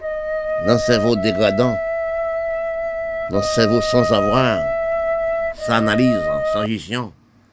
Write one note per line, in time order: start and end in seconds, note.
0.00 1.11 D#5
1.13 3.32 E5
3.32 4.41 D#5
4.41 5.53 E5
5.58 6.66 D#5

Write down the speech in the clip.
dans un cerveau dégradant, dans un cerveau sans avoir, sans analyse, sans gestion,